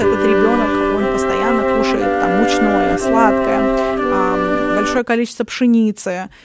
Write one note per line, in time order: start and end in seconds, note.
0.00 0.99 G3
0.00 0.97 D4
0.00 4.99 G4
0.00 0.97 B4
0.97 1.98 C4
0.97 1.99 C4
0.97 1.97 E5
1.98 2.98 B3
1.98 2.99 D4
1.98 2.99 F5
2.99 3.97 C4
2.99 4.01 C4
2.99 3.97 E5
3.97 4.99 B3
3.97 4.97 D4
3.97 4.97 D5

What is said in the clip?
этот ребенок, он постоянно кушает там мучное, сладкое, э, большое количество пшеницы, э,